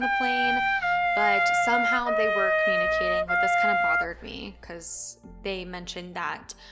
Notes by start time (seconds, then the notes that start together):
0.00 G5
0.81 F5
2.05 D#5
3.27 F5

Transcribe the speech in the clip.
the plane but somehow they were communicating. But this kind of bothered me because they mentioned that